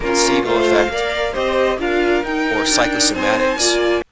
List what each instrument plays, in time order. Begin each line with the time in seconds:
0.00 cello A#3, viola C#4, violin F4 A#4
0.43 cello A3, viola F4, violin C5 F5
0.89 cello A#3, viola A#4, violin D5
1.32 cello C4, viola G4, violin C5 D#5
1.78 cello D4, viola F4, violin A#4 F5
2.23 cello D#4, viola D#4, violin G5
2.69 cello D4
3.13 cello C4, violin C5 G#5
3.56 cello A#3, viola F4, violin D5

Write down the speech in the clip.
placebo effect or psychosomatics,